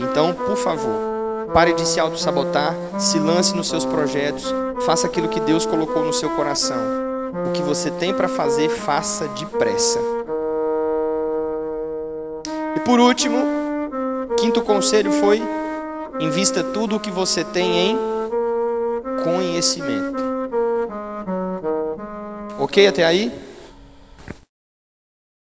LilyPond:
\new Staff \with { instrumentName = "bassoon" } { \time 4/4 \tempo 4 = 82 c'8 b8 a4 e4 f4 | g4 c4 c'8 b8 a4 | b8 e'8 c'4 f4 c'8 ais8 | gis4 ais4 dis2~ |
dis4 dis'4 d'4 c'8 ais8 | c'8 d'8 dis'4 c'4 gis4 | a4 ais4 c'4 cis'8 c'8 | ais8 gis8 fis8 dis8 gis4 cis4 | }